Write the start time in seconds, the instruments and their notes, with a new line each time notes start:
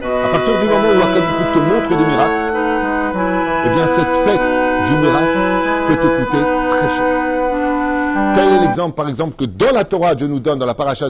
0.00 bassoon B2, clarinet F#4, oboe B4, flute D#5
0.63 bassoon E3, clarinet E4, flute E5
0.94 bassoon F#3
1.26 bassoon G#3
1.88 bassoon A3, oboe C#5, flute F#5
2.51 clarinet D#4, oboe B4
2.81 bassoon G#3
3.13 bassoon F#3, clarinet E4, flute G#5
3.44 bassoon E3
3.76 bassoon B3, flute F#5
4.35 bassoon B2, clarinet D#4
4.99 bassoon E3, clarinet E4, flute G#5
5.33 bassoon F#3
5.63 bassoon G#3
5.95 bassoon E3
6.24 bassoon B3, clarinet D#4, flute F#5
7.48 clarinet D4
8.13 bassoon G3, flute G5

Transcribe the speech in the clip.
À partir du moment où Akadoukou te montre des miracles, eh bien cette fête du miracle peut te coûter très cher. Quel est l'exemple, par exemple, que dans la Torah, Dieu nous donne dans la paracha